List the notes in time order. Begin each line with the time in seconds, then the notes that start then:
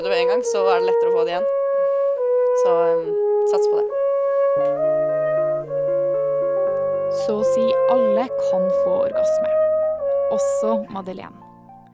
0.00 B4
0.43 A#4
1.29 C#5
2.16 B4
3.03 G#4
3.89 C#5
4.75 D#5
5.66 C#5
7.38 C5
8.27 C#5
9.12 D#5
9.98 C#5